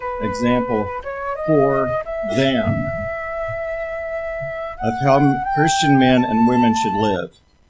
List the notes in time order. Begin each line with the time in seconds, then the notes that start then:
0.00 B4
1.03 C#5
1.35 D#5
2.05 E5
4.77 F#5
5.44 G5
6.15 A5